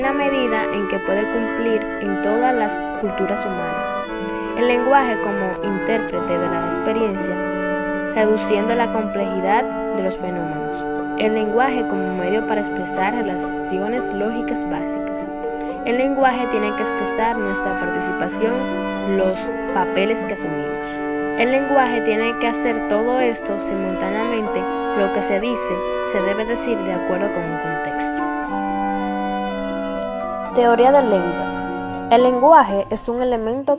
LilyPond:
<<
  \new Staff \with { instrumentName = "flute" } { \time 4/4 \tempo 4 = 59 d''4 e''4 fis''4 e''8 d''8 | cis''4 b'4 a'4 d''4 | e''2 fis''2~ | fis''2~ fis''8 e''8 fis''4~ |
fis''2 e''2 | fis''2. e''4 | fis''4 d''4 e''4 fis''4 | g''8 fis''8 e''4 fis''2 | }
  \new Staff \with { instrumentName = "oboe" } { \time 4/4 a'2. b'4~ | b'8 a'4 gis'8 e'4 a'4 | b'4 a'2.~ | a'1 |
cis''4 fis'4 b'4 a'4~ | a'2.~ a'8 b'8 | cis''4 b'4. a'4. | b'2 ais'2 | }
  \new Staff \with { instrumentName = "clarinet" } { \time 4/4 fis'4 e'4 d'4 b4 | e'4. d'8 cis'4 d'4~ | d'4 cis'4 d'2~ | d'1 |
cis'4 d'2 cis'4 | d'2. e'4 | cis'4 fis'4 e'4 d'4~ | d'4 cis'8 b8 cis'2 | }
  \new Staff \with { instrumentName = "bassoon" } { \time 4/4 d'4 cis'4 d'4 gis4 | a4 e4 a,4 fis4 | g4 a4 d2~ | d2 d'4. cis'8 |
b8 ais8 b8 a8 g4 a4 | d2 d'4 cis'4 | ais4 b4 cis'4 d'4 | g2 fis2 | }
>>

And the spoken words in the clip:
la medida en que puede cumplir en todas las culturas humanas. El lenguaje como intérprete de la experiencia, reduciendo la complejidad de los fenómenos el lenguaje como medio para expresar relaciones lógicas básicas. El lenguaje tiene que expresar nuestra participación, los papeles que asumimos. El lenguaje tiene que hacer todo esto simultáneamente. Lo que se dice se debe decir de acuerdo con un contexto. Teoría del Lemberg. El lenguaje es un elemento